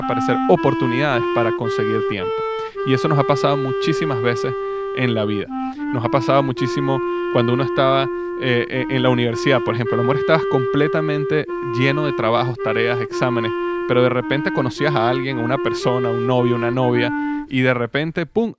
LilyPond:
\new Staff \with { instrumentName = "clarinet" } { \time 4/4 \tempo 4 = 110 c'4 e'4 f'4 g'4 | a'4 g'2.~ | g'2 c'8 d'8 e'4 | f'1 |
dis'4 f'4 g'2~ | g'4 f'2 g'4 | f'2 dis'4 f'4 | dis'8 f'8 g'4 f'8. dis'16 d'4 | }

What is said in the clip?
aparecer oportunidades para conseguir tiempo. Y eso nos ha pasado muchísimas veces en la vida. Nos ha pasado muchísimo cuando uno estaba eh, eh, en la universidad, por ejemplo. A lo mejor estabas completamente lleno de trabajos, tareas, exámenes, pero de repente conocías a alguien, una persona, un novio, una novia, y de repente, ¡pum!